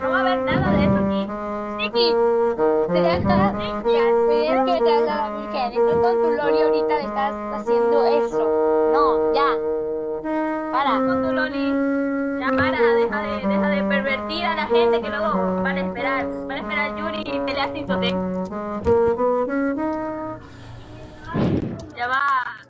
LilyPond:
\new Staff \with { instrumentName = "bassoon" } { \time 4/4 \tempo 4 = 94 c'4 g4 gis4 ais4 | dis8 f8 g8 gis8 ais4 c'8 ais8 | gis4 ais4 dis4 gis4 | ais4 dis2. |
dis'4 c'4 cis'4. c'8 | ais8 gis8 g4 gis4 ais8 gis8 | fis4 cis4 gis4 cis4 | fis4 gis8 ais8 b8 cis'8 dis'4 | }